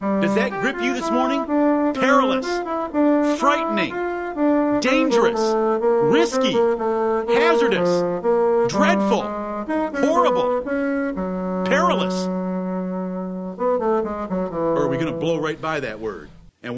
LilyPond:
\new Staff \with { instrumentName = "bassoon" } { \time 4/4 \tempo 4 = 124 g4 g'8 f'8 e'4 d'4 | c'4 f'8 e'8 d'4 e'4 | f'4 d'4 c'8 ais8 a4 | ais4 c'8 ais8 a4 ais4 |
f4 ais4 g4 gis4 | dis'8 cis'8 b4 cis'4 fis4~ | fis1 | b8 a8 gis8 fis8 e2 | }